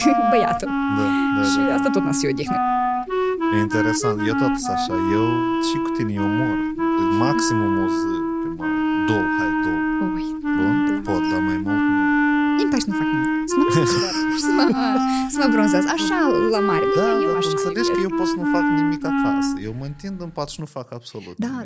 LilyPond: \new Staff \with { instrumentName = "clarinet" } { \time 4/4 \tempo 4 = 98 ais4 cis'2. | b4 fis'8 e'8 dis'8 gis'16 dis'16 cis'8 b8 | e'2 dis'4 e'4~ | e'2 dis'2~ |
dis'4 d'4 dis'4 d'4~ | d'4 dis'4 f'4 dis'8 d'8 | c'4 d'4 dis'8 f'8 g'4~ | g'4 f'8 e'8 d'4 cis'4 | }